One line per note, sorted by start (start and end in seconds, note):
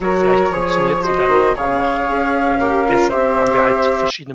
0.00 0.49 F#3
0.00 0.52 F#4
0.00 0.53 A#4
0.00 1.03 C#5
0.49 1.27 F3
0.49 1.03 G#4
0.49 1.02 C#5
1.02 1.55 F#4
1.02 1.54 C5
1.02 1.55 D#5
1.27 1.53 D#3
1.55 2.09 C#3
1.55 2.59 G#4
1.55 2.58 C#5
1.55 3.09 F5
2.09 3.12 C#4
2.59 2.85 G4
2.59 3.09 A#4
2.88 3.10 F4
3.09 4.10 C4
3.09 4.10 G4
3.09 4.10 C5
3.09 4.10 E5